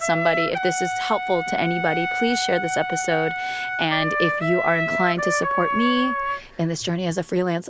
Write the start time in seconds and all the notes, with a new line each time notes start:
0.00 E5
0.53 F#5
3.90 D5
4.40 E5
5.17 D5
5.42 C#5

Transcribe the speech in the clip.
somebody, if this is helpful to anybody, please share this episode. And if you are inclined to support me in this journey as a freelance